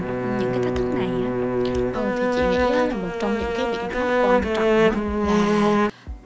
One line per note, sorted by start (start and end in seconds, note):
0.00 1.94 B2
1.94 2.91 B3
2.91 3.89 A#3
3.93 4.42 B3
4.43 4.92 A3
4.94 5.90 G#3